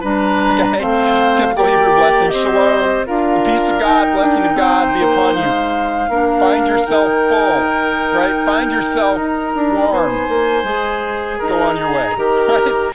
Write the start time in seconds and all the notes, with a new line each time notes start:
0.00 G3 D4 B4 A#5
0.77 A3 C4 C5 F5
1.55 A#3 G4 D5 G5
2.28 C4 C5 D#5
3.06 D4 F4 A#4 F5
3.81 D#4 G5
4.19 D4
4.54 C4 C5
4.99 A#3
5.34 G#3 F5
6.08 A#3 D4 A#4
6.86 D#3 D#4 G5
9.15 D#4 A#5
9.55 D4
9.89 B3 C5 G#5
10.28 A#3
10.63 G#3 G#4
11.38 D#4 A#4 A#5
11.81 G#4
12.16 D#3 G4 A#4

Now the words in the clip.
Okay? Typical Hebrew blessing. Shalom. The peace of God, blessing of God be upon you. Find yourself full, right? Find yourself warm go on your way, right?